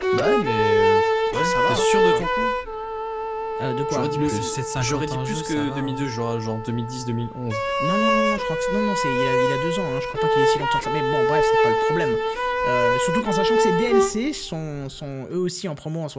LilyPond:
\new Staff \with { instrumentName = "violin" } { \time 4/4 \tempo 4 = 136 fis'8 gis'8 a'2 b'4 | a'4 b'4 a'2~ | a'1~ | a'1~ |
a'4 cis''2 b'4~ | b'2. a'4 | ais'8 a'2.~ a'8 | b'2 a'4. g'8 | }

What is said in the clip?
Bah, mais. euh, Ouais, ça va, T'es sûr de hein. ton coup? Euh, de quoi J'aurais dit Le- plus. 750 J'aurais dit plus jeu, que ça va, 2002, genre, genre 2010-2011. Non, non, non, non, je crois que c'est. Non, non, c'est. Il a, il a deux ans, hein. Je crois pas qu'il est si longtemps que ça. Mais bon, bref, c'est pas le problème. Euh, surtout qu'en sachant que ces DLC sont, sont eux aussi en promo en ce